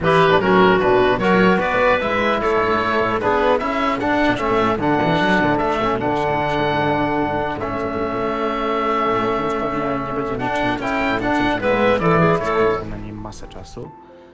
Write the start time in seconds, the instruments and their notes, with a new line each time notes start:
0.00 cello E3, trombone E4, clarinet G4, oboe B4
0.30 trombone D4
0.39 cello F#3, trombone C#4, clarinet F#4, oboe A#4
0.79 cello B2, trombone D4, oboe B4
1.17 cello F#3, trombone F#4, clarinet A#4, oboe C#5
1.59 cello B3, clarinet B4, oboe D5
2.00 cello G#3, trombone E4, oboe E5
2.40 cello A3, clarinet A4, oboe C#5
3.20 cello B3, trombone D4, clarinet G#4, oboe B4
3.58 cello C#4, trombone E4, clarinet A4, oboe E5
3.99 trombone D4, cello D4, oboe F#5
4.36 cello A3, trombone C#4, oboe E5
4.79 cello D3, trombone D4, oboe F#5
5.02 cello E3
5.21 cello F#3
5.39 cello D3
5.58 cello A3, oboe E5
5.82 trombone C#4
5.99 cello D3, trombone D4, oboe F#5
7.59 cello A3, trombone C#4, oboe E5
10.38 trombone D4, cello D4, oboe F#5
10.78 cello C#4, trombone E4, oboe G5
11.19 cello D4, trombone D4, oboe F#5
11.59 cello G#3, trombone B3, clarinet B4, oboe E5
11.99 cello E3, trombone E4, clarinet A4, oboe D5
12.19 clarinet G#4
12.39 cello A3, clarinet A4, oboe C#5